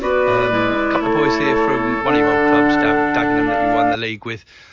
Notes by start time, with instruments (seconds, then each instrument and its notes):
0.00 bassoon B3, clarinet F#4, oboe B4, flute D5
0.50 bassoon G#3, clarinet E4
1.00 bassoon A3, oboe A4, flute C#5
2.03 bassoon D3, clarinet D4, flute F#5
3.44 bassoon D4, flute F5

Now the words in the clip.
Um, a couple of boys here from one of your old clubs, Dagenham, that you won the league with.